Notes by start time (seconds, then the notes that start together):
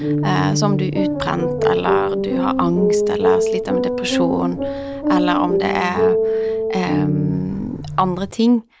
0.00 D3
0.95 D4
1.13 C#4
1.38 B3
1.58 A3
1.86 G3
2.29 C4
2.75 G#3
3.20 A3
3.68 B3
4.09 C4
4.57 C#4
5.02 D4
5.48 G3
5.95 A3
6.85 D3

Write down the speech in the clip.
Eh, så om du er utbrent, eller du har angst, eller sliter med depresjon, eller om det er andre ting,